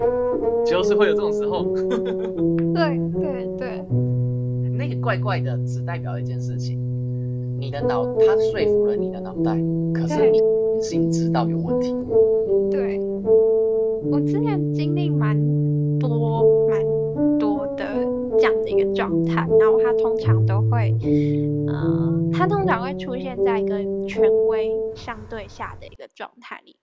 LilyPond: \new Staff \with { instrumentName = "tuba" } { \time 4/4 \tempo 4 = 77 b8 ais8 gis4 fis4 e4 | fis4 b,2.~ | b,2 b8 a8 gis8 fis8 | e4 a4 e4 b8 a8 |
g4 a4 d2~ | d4 a4 d'8 cis'8 b8 a8 | g8 e8 a4 a,4 d4 | e4 fis4 g4 a4 | }